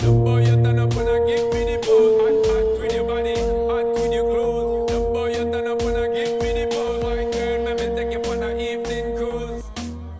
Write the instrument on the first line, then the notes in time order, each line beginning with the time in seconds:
tuba
0.01 A#2
0.94 A#3
1.85 A3
2.81 A#3